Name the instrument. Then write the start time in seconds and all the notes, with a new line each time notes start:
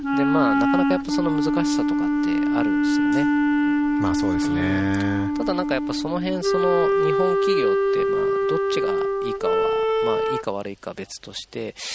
clarinet
0.00 C#4
1.04 D4
6.41 G4
9.40 A4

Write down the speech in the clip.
でまあなかなかやっぱその難しさとかってあるんですよね。まあそうですね、ただなんかやっぱその辺その日本企業ってまあどっちがいいかはまあいいか悪いか別として